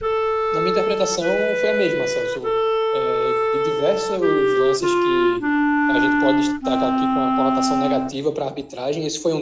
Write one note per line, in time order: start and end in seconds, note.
0.01 1.19 A4
1.19 2.39 B4
2.42 4.19 A4
4.19 4.79 G4
4.79 5.39 F4
5.39 6.59 D4
6.61 8.11 C4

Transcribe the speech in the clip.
Na minha interpretação, foi a mesma, Celso. É, de diversos lances que a gente pode destacar aqui com a conotação negativa para a arbitragem, esse foi um